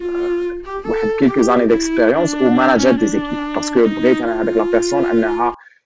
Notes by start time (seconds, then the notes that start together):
0.00 F4
0.65 G4
0.84 A4
1.26 G4
1.70 E4
2.14 D4
2.76 C#4
2.97 D4
3.84 D#4
4.24 F4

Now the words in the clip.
واحد quelques années d'expérience و manageات des équipes parce que بغيت أنا هذاك la personne أنها